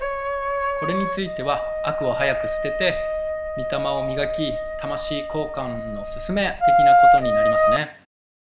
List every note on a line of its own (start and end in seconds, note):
0.00 1.18 C#5
1.18 6.58 D#5
6.59 7.19 F5
7.20 7.76 D#5